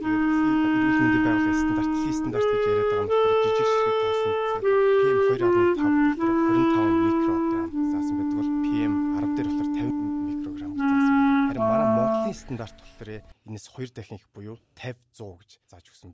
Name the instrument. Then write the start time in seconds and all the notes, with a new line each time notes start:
clarinet
0.00 D#4
2.30 G#4
3.07 A4
4.61 G4
5.38 F4
5.75 D4
6.17 E4
7.69 D4
10.76 C#4
11.55 A3